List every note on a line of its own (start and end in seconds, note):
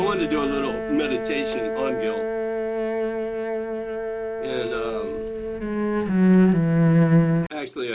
0.00 5.60 A3
5.60 6.07 G#3
6.08 6.52 F#3
6.52 7.46 E3